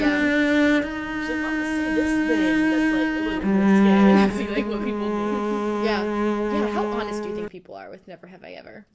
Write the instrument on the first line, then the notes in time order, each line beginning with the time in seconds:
cello
0.00 D4
0.83 D#4
3.43 G3
4.29 G#3